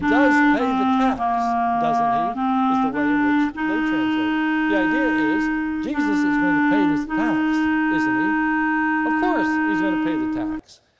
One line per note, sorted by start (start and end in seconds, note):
0.01 0.57 D4
0.57 1.16 C4
1.17 2.34 A#3
2.34 2.91 C4
2.91 3.50 D4
3.55 5.90 D#4
5.90 7.06 D4
7.06 10.59 D#4